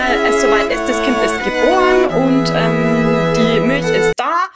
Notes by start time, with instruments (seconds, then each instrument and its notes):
0.00 cello C#4, horn E4, viola G#4, violin E5
0.70 cello A3, viola C#5, violin F#5
1.40 cello B3, horn D#4, viola B4
1.73 viola F#4
2.08 cello E3, horn B3, viola G#4, violin E5
3.81 viola A4, violin F#5